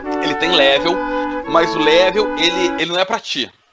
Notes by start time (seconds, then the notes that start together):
0.00 D4 F#4 A4 F#5
0.38 C#4 E4
0.73 B3 D4 B4 G#5
1.42 A3 E4 C#5 A5
2.11 B3 D4 B4 G#5
2.48 C#4 E4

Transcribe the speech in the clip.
Ele tem level, mas o level ele, ele não é pra ti.